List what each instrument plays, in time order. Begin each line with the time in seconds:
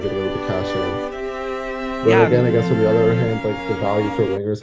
0.00 cello B3, viola D4, violin D5
0.06 violin G4
1.11 cello C4, viola C4, violin E5
2.18 cello F3, violin A4 F5
3.30 cello A#3, viola C#4, violin A#4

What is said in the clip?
been able to cash in. But Yeah, again, I guess on the other hand, like the value for wingers